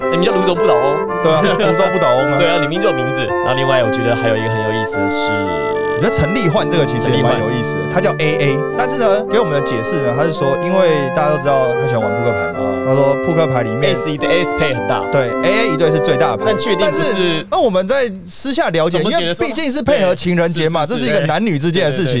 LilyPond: <<
  \new Staff \with { instrumentName = "trumpet" } { \time 4/4 \tempo 4 = 110 e''8 d''8 c''4 d''4 e''4 | f''4 g''4 a''4 g''4 | a''4 f''4 e''8 d''8 e''4 | d''1~ |
d''4 dis''2 gis''4~ | gis''4 g''4 f''4 e''4~ | e''2 f''4 g''8 f''8 | e''4 d''4 c''2 | }
  \new Staff \with { instrumentName = "horn" } { \time 4/4 g'4 a'4. b'8 cis''4 | d''4 c''2~ c''8 ais'8 | a'2.~ a'8 g'8 | f'2 fis'4 g'4~ |
g'2 gis'8 ais'8 c''4~ | c''4 ais'4 d''4 c''4~ | c''4 ais'4 a'4 g'4~ | g'2~ g'8 fis'8 g'4 | }
  \new Staff \with { instrumentName = "trombone" } { \time 4/4 c'8 d'8 e'4 f'4 a'4~ | a'4 g'4 f'4 g'4 | e'4 d'2 cis'4 | a2. b8 c'8 |
d'8 b8 c'2 f'4~ | f'4. g'8 gis'4 g'4~ | g'2 f'4 d'4 | c'4 b4 c'8 d'8 e'4 | }
  \new Staff \with { instrumentName = "tuba" } { \time 4/4 c'8 b8 a8 g8 f8 g8 a4 | d'4 e'4 f'4 c'4 | cis'4 d'4 a2 | d2. g8 a8 |
b8 g8 c'8 ais8 gis8 g8 f4~ | f4 ais4 b4 c'4~ | c'4 cis'4 d'4 b4 | c'4 g4 a4 g4 | }
>>